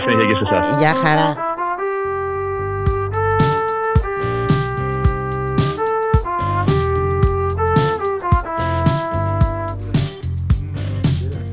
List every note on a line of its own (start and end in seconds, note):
0.00 0.44 C4
0.46 0.88 D4
0.88 1.10 C4
1.13 1.35 D4
1.36 1.57 E4
1.57 1.78 F4
1.78 3.11 G4
3.12 4.01 A4
4.03 5.77 G4
5.77 6.21 A4
6.24 6.66 F4
6.66 7.55 G4
7.57 7.99 A4
7.99 8.21 G4
8.21 8.43 F4
8.44 9.78 E4